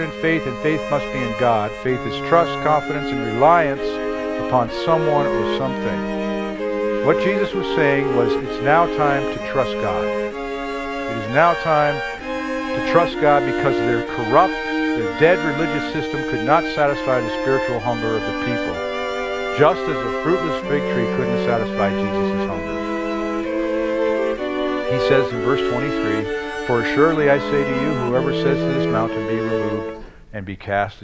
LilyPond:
<<
  \new Staff \with { instrumentName = "violin" } { \time 4/4 \tempo 4 = 64 dis''2 f''2 | dis''4 cis''4 dis''4 c''4 | ais'8 gis'8 dis''2 f''4 | g''4 gis''4 f''4 g''4 |
f''4 g''4 a''4 g''4 | f''4 e''4 d''2 | e''4 c''4 d''4 e''4 | fis''4 e''4 d''4 cis''4 | }
  \new Staff \with { instrumentName = "violin" } { \time 4/4 c''2 cis''4 gis'4~ | gis'4 ais'2 gis'4 | g'4 gis'4 c''4 cis''4~ | cis''4 c''4 ais'2~ |
ais'2 c''4 d''4~ | d''4 c''2 b'4~ | b'4. a'16 g'16 fis'8 b'8 a'4~ | a'4 b'4 a'8 gis'8 a'4 | }
  \new Staff \with { instrumentName = "viola" } { \time 4/4 gis'2. cis'4 | dis'4 f'4 dis'2 | cis'4 dis'4 gis'2 | ais'4 dis'4 f'4 dis'4 |
ais4 dis'2 d'4 | g'2 a'4 g'4 | e'2 d'8 g'8 fis'8 e'8 | d'4. b8 e'2 | }
  \new Staff \with { instrumentName = "cello" } { \time 4/4 gis2 cis4 cis'4 | c'4 ais8 gis8 g4 gis4 | ais4 c'4 gis4 cis'4 | ais4 c'4 d'4 dis'4 |
d'4 dis'4 f'4 b4~ | b4 c'4 fis4 g4 | gis4 a4 b4 cis'4 | d'4 gis4 e4 a4 | }
>>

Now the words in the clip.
in faith and faith must be in God. Faith is trust, confidence, and reliance upon someone or something. What Jesus was saying was it's now time to trust God. It is now time to trust God because they're corrupt their dead religious system could not satisfy the spiritual hunger of the people, just as a fruitless fig tree couldn't satisfy Jesus' hunger. He says in verse 23 For surely I say to you, whoever says to this mountain, Be removed and be cast